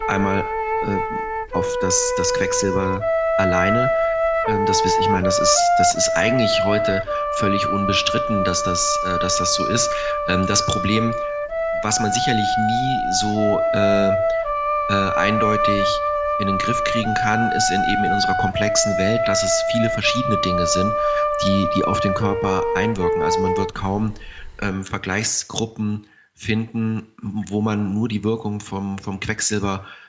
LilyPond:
\new Staff \with { instrumentName = "flute" } { \time 4/4 \tempo 4 = 81 a'2 b'2 | e''2 a'4 d''8 f''8 | e''4. d''2~ d''8~ | d''2.~ d''8 e''8 |
fis''2 e''4. d''8~ | d''2. fis''4~ | fis''4 e''2 d''4~ | d''2 ais'4 a'4 | }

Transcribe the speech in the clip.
Einmal äh, auf das, das Quecksilber alleine. Ähm, das, ich meine, das ist, das ist eigentlich heute völlig unbestritten, dass das, äh, dass das so ist. Ähm, das Problem, was man sicherlich nie so äh, äh, eindeutig in den Griff kriegen kann, ist in, eben in unserer komplexen Welt, dass es viele verschiedene Dinge sind, die, die auf den Körper einwirken. Also man wird kaum ähm, Vergleichsgruppen finden, wo man nur die Wirkung vom, vom Quecksilber